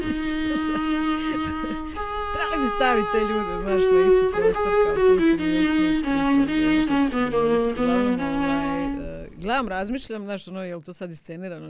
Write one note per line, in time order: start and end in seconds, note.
0.00 1.93 D#4
1.95 3.67 G#4
3.68 4.32 F#4
4.32 4.41 G#4
4.41 4.52 A4
4.54 4.96 G#4
4.96 5.17 F#4
5.18 5.38 E4
5.38 6.02 D#4
6.03 6.46 C#4
6.47 6.87 D#4
6.87 7.09 C#4
7.12 7.31 B3
7.31 7.74 A#3
7.76 8.18 B3
8.18 9.03 C#4